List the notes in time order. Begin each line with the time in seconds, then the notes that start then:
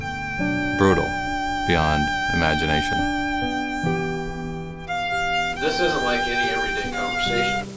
0.00 G5
4.87 F5
5.55 G5
6.92 F5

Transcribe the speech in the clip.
brutal beyond imagination. This isn't like any everyday conversation.